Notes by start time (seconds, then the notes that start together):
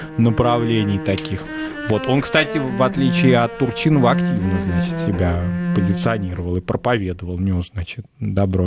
0.00 D#3
1.45 D#4
1.73 D4
1.93 C4
2.20 A#3
2.42 A3
2.68 G3
2.95 F3
3.41 A#3
3.92 F3
4.42 G3
4.66 F3
4.88 E3
5.16 C3
5.38 F3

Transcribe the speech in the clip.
направлений таких. Вот. Он, кстати, в отличие от Турчинова, активно, значит, себя позиционировал и проповедовал, нес, значит, добро